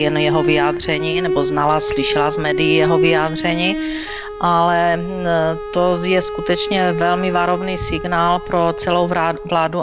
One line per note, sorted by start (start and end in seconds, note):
0.00 0.81 F4
0.83 1.64 F#4
1.64 2.44 G#4
2.44 3.22 F#4
3.22 4.03 D#4
4.05 9.72 G#4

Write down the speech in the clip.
jen jeho vyjádření, vyjádření, nebo znala, slyšela z médií jeho vyjádření, ale to je skutečně velmi varovný signál pro celou vládu